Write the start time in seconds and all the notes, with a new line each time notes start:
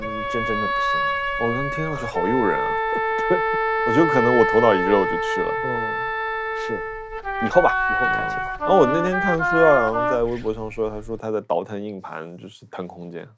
0.00 C#5
2.13 A4
7.23 G4
7.50 F#4
8.59 D4
9.10 G4
9.38 F4
9.91 D4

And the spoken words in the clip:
嗯，真真的不行。我刚听上去好诱人啊！对，我觉得可能我头脑一热我就去了。嗯，是，以后吧，以后看情况。然后我那天看苏耀阳在微博上说，他说他在倒腾硬盘，就是腾空间。